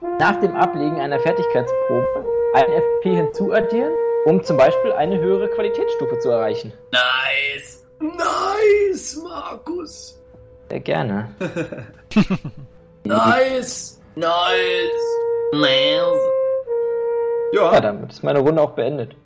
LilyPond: \new Staff \with { instrumentName = "horn" } { \time 4/4 \tempo 4 = 108 f'2 ais'4 c''4 | ais'4. a'8 ais'2 | c''4 ais'2. | b'1~ |
b'1~ | b'1~ | b'2 ais'2 | c''2 ais'2 | }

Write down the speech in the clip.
nach dem Ablegen einer Fertigkeitsprobe ein FP hinzuaddieren, um zum Beispiel eine höhere Qualitätsstufe zu erreichen. Nice! Nice, Markus! Sehr gerne. Nice! Nice! Nice! Ja, Ja, damit ist meine Runde auch beendet.